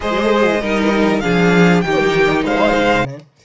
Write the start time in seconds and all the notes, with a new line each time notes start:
0.00 G#3 G#4 C5 D#5
0.61 G3 D#4 A#4
1.20 F3 D4 G#4 F5
1.81 D#3 D#4 G4 G5
2.44 G#3 C5 F5